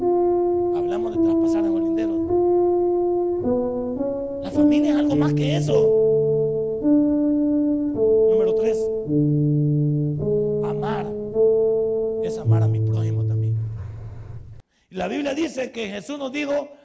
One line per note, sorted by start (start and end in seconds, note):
0.00 1.13 F4
1.14 2.27 E4
2.27 3.41 F4
3.43 3.96 B3
3.96 4.52 C#4
4.54 5.10 D4
5.10 5.67 D3
5.68 6.81 A3
6.81 7.94 D4
7.95 9.05 A3
9.05 10.18 D3
10.20 11.32 G#3
11.32 12.45 A3
12.45 13.58 A2